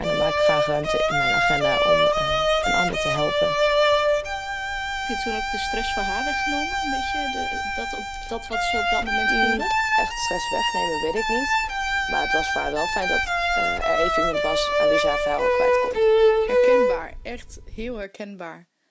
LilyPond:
\new Staff \with { instrumentName = "violin" } { \time 4/4 \tempo 4 = 113 d''4. dis''8 f''4 d''4 | dis''4 f''8 dis''8 d''2 | g''1~ | g''1 |
f''4 g''4 a''4 ais''4~ | ais''4 a''4 g''2 | a''8 g''8 f''4 e''4 d''4~ | d''4 b'4 a'4 b'4 | }